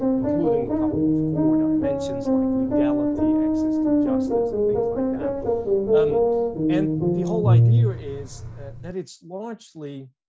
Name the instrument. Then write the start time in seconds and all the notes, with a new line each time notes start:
tuba
0.00 C4
0.23 D4
0.43 A#3
0.69 D#4
0.92 D#3
1.35 D#4
1.81 C#4
2.24 C4
2.70 D4
3.17 D#4
3.84 D4
4.06 C4
4.29 A#3
4.51 G#3
4.74 A#3
4.95 C4
5.20 C#4
5.44 A#3
5.65 G3
5.86 A3
6.10 A#3
6.55 D#3
7.00 F3
7.43 A#2